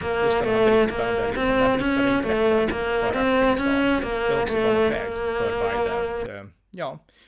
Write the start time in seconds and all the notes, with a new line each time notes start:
0.01 A#3
0.44 A3
0.89 A#3
1.35 C4
1.79 C#4
2.23 A3
2.71 A#3
3.13 C4
3.57 C#4
4.02 A#3
4.48 A3
4.92 A#3